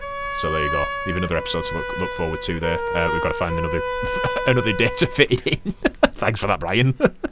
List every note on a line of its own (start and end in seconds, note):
0.00 1.30 C#5
1.30 2.60 B4
2.61 3.47 A#4
3.47 5.21 B4